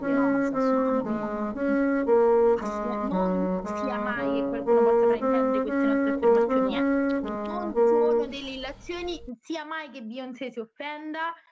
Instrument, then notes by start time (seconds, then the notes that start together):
bassoon
0.00 C#4
0.52 C4
1.03 G#3
1.54 C#4
2.05 A#3
2.60 G#3
3.10 F#3
3.63 G#3
4.14 C#3
4.65 A#3
5.20 C4
5.66 C#4
6.21 A#3
6.47 C4
6.70 C#4
7.22 G#3
7.74 A#3